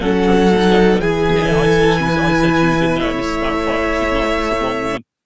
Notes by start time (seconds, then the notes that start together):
0.00 F#3 C#4 A4 F#5
0.51 D#4
1.00 E3 E4 G#4 G#5
1.49 A4
2.01 B4
2.99 A3 C#5 E5